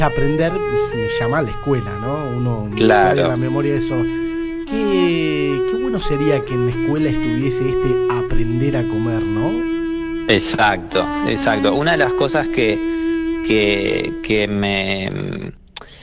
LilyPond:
\new Staff \with { instrumentName = "viola" } { \time 4/4 \tempo 4 = 132 ais'4 gis'4 ais'4 gis'4~ | gis'2 fis'4 e'4~ | e'2~ e'16 cis'4 fis'8.~ | fis'4~ fis'16 gis'4 fis'8 e'8 dis'8.~ |
dis'16 fis'2 e'4.~ e'16~ | e'1 | d'4 cis'4 fis'4 e'4~ | e'1 | }